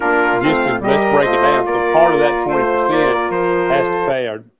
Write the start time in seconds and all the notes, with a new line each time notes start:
0.00 A#3 D4 F4 A#4
0.40 A3 C4 F5
0.79 G3 G4 D#5
0.86 A#4
1.20 A3 F4 C5
1.65 A#3 A#4 D5
2.48 A3 C5
2.91 A#3 D5
3.12 A#4
3.30 F3 C5
3.72 A4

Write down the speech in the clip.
just to let's break it down. So part of that 20% has to pay our